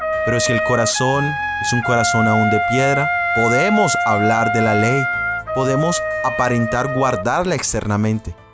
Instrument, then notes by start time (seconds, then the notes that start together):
trumpet
0.00 D#5
0.93 G#5
1.82 F5
5.46 D#5